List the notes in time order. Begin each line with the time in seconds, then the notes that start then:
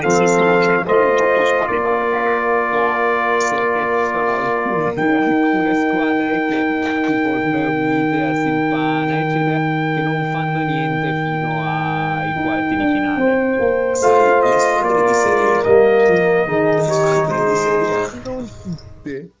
0.00 F3 C4 A4 F5
0.85 A3 F4 C5 D#5
1.67 A#3 A#4 D5
4.93 D#4 G5
7.43 D#3
12.35 D#4
12.78 D4
13.16 C4 C5
13.59 A#3
14.00 A3 F4 F5
14.42 D#5
14.81 A#3 A#4 D5
15.22 G#3
15.63 G3 A#3 D#5
16.07 F3
16.46 D#3 D#4 G#4
16.87 G4 C#5
17.28 G#3 G#4 C5